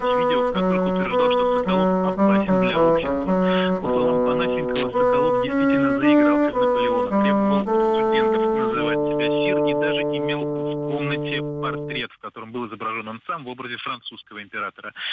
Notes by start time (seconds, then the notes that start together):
0.00 B3
0.54 F#3
1.09 B3
1.65 F#3
2.16 G3
2.47 F#3
2.72 E3
3.01 C#3
3.26 F#3
3.82 B2
4.92 B3
5.46 C#4
6.00 D4
6.52 B3
7.10 G3
7.65 A3
8.73 D3